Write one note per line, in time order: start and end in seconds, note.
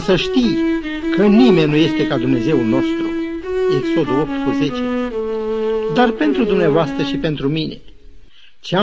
0.00 0.19 G#4
0.19 0.40 F#4
0.44 0.83 E4
0.83 1.02 D#4
1.02 1.23 E4
1.23 1.66 F#4
1.70 2.13 D#4
2.13 3.41 E4
3.43 3.82 F#4
3.82 4.03 E4
4.05 4.25 D4
4.25 4.68 C#4
4.69 5.11 B3
5.11 6.19 A3
6.22 6.31 G#3
6.31 6.41 F#3
6.42 6.83 G#3
6.83 7.26 C#4